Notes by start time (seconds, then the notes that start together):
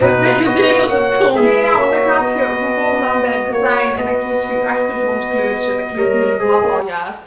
0.00 B2 D#4 F#4 B4
0.42 B3 F#4 B4 D#5
0.88 A#3 C#5 F#5
1.33 G#3 G#4 B4 E5
1.76 A#3 F#4 C#5
2.19 B3 B4 D#5
3.51 A#3 C#5
3.97 B3 B4 D#5
5.96 G3 A#4 C#5
6.39 G#3 G#4 C5
6.62 A#3 C#5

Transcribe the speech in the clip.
eh, Ik wist niet eens dat het kon. Ja, ja, want dan gaat je van bovenaan bij design en dan kies je je achtergrondkleurtje en dan kleurt heel je blad al juist.